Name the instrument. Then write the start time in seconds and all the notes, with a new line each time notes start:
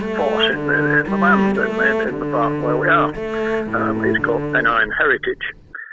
cello
0.00 A3
0.53 D3
1.07 G3
1.55 A3
2.10 D3
3.15 A3
3.67 A2
4.18 D3